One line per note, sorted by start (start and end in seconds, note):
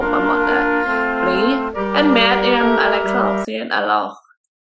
0.00 0.86 A#3
0.00 0.85 D4
0.00 1.71 F4
0.00 0.84 A#4
0.84 1.73 A3
0.84 1.72 C4
0.84 1.71 C5
1.72 2.58 G3
1.72 3.45 G4
1.72 3.45 A#4
1.72 2.59 D5
2.58 3.01 A3
2.58 3.45 E5
3.03 3.45 G3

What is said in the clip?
å på en måte bli en medium eller en klarsyn eller